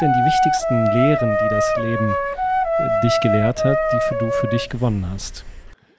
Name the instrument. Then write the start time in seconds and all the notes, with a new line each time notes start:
flute
0.00 F#5
0.59 E5
1.18 D#5
1.76 C#5
2.35 F#5
2.64 E5
3.55 D#5
4.10 C#5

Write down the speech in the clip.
denn die wichtigsten Lehren, die das Leben äh, dich gelehrt hat, die für du für dich gewonnen hast?